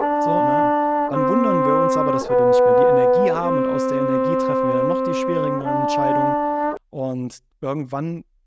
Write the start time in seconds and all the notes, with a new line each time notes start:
0.00 D4
1.12 C4
2.25 B3
3.39 C4
5.63 D4